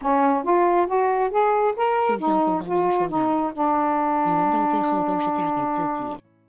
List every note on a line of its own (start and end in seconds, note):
0.01 0.43 C#4
0.43 0.87 F4
0.87 1.30 F#4
1.30 1.74 G#4
1.76 2.18 A#4
2.18 2.62 D#4
2.65 3.08 F4
3.08 3.52 D#4
3.53 6.17 D4